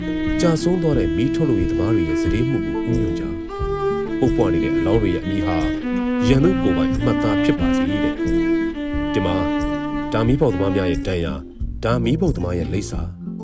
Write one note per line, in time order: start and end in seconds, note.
0.00 0.58 D#4
0.60 3.48 E4
3.48 4.07 G4
4.08 5.22 E4
5.22 5.80 D#4
5.82 6.39 B3
6.39 6.97 C4
7.00 7.58 D4
7.58 7.86 C4
7.86 8.15 D4
8.17 8.74 E4
8.74 10.48 D4
10.48 11.06 C#4